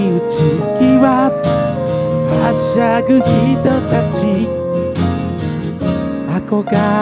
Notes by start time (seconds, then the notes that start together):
0.00 A#4
0.58 D#5
1.16 D5
1.74 C5
3.51 C#5
3.81 D#5
4.10 C#5
4.41 C5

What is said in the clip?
ち際はしゃぐ人たち。憧